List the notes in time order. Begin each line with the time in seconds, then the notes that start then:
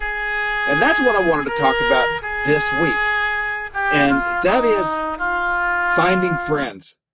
0.00 G#4
1.47 A#4
2.22 G#4
3.73 G4
4.08 F4
4.45 D#4
5.18 F4